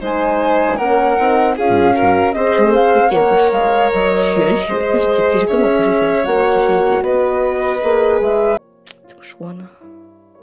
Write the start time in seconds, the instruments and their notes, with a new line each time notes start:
0.00 bassoon G#3, horn D#4, violin C5, flute G#5
0.76 bassoon A#3, horn C#4, violin A#4, flute F#5
1.17 bassoon C4, horn D#4
1.56 bassoon C#4, horn F4, violin G#4, flute F5
1.94 horn F#4, violin A#4
2.32 bassoon C4, horn G#4, violin C5, flute D#5
2.74 flute F5
3.09 bassoon A#3, horn A#4, violin C#5, flute F#5
3.51 bassoon G#3, flute F5
3.92 bassoon F#3, flute D#5
4.67 bassoon G#3, horn G#4, violin C5
5.47 bassoon C#4, violin C#5, flute E5
6.24 bassoon A#3, horn F#4, flute F#5
7.02 bassoon B3, violin B4, flute D#5
7.80 bassoon A#3, horn G#4
8.20 bassoon G#3, flute E5